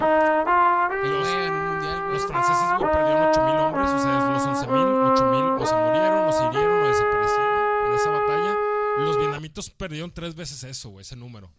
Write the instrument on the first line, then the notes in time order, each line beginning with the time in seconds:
trombone
0.00 D#4
0.46 F4
0.89 G4
2.33 F4
2.82 D#4
3.72 C#4
4.67 C4
5.62 D#4
6.54 G#4